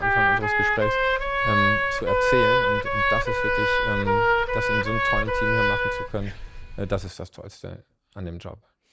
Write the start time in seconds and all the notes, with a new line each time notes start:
0.00 G4
0.41 G#4
0.80 C5
1.19 C#5
2.05 B4
2.84 C#5
3.25 B4
4.05 A#4
4.47 B4
4.84 C#5
5.26 B4